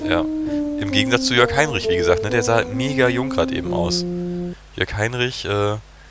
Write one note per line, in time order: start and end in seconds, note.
0.00 0.45 D#4
0.46 0.89 D4
0.89 1.34 C4
1.36 1.81 A#3
1.82 2.27 A3
2.29 2.71 B3
2.71 3.62 C4
3.63 4.53 F3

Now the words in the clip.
Ja. Im Gegensatz zu Jörg Heinrich, wie gesagt, ne, der sah mega jung gerade eben aus. Jörg Heinrich äh, war